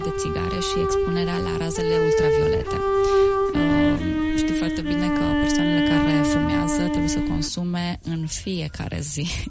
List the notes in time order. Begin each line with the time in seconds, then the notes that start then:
0.00 G4
1.75 A4
2.65 G4
3.53 D4
3.99 D#4
4.84 D4